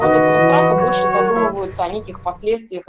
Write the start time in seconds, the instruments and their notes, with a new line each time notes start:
0.00 tuba D#3, trombone F#4, horn B4, trumpet D#5
0.37 tuba E3
0.75 tuba F#3, trumpet C#5
1.15 horn A#4
1.35 trombone E4